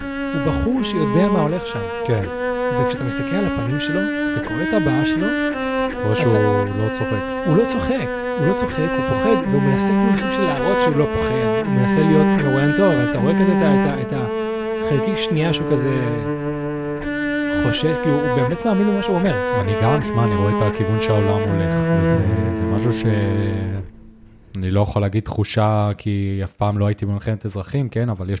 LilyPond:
\new Staff \with { instrumentName = "cello" } { \time 4/4 \tempo 4 = 81 cis'4 gis4 ais4 b4 | cis'4 d'4 dis'4 d'8 c'8 | b4 c'4.~ c'16 b4 c'16~ | c'8. g4 c'8 b8 a4 g16~ |
g8. d'4 g4 a4~ a16~ | a8. d2~ d16 d'4 | b4 ais4 b8 a8 gis4 | a4 e4 a,2 | }